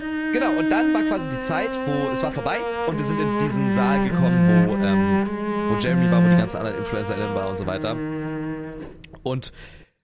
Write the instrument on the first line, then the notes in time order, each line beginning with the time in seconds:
cello
0.00 D#4
1.16 C4
2.34 A#3
2.92 G#3
3.50 G3
4.11 F3
4.68 G3
5.26 G#3
5.86 F3
6.44 A#3
7.63 D#3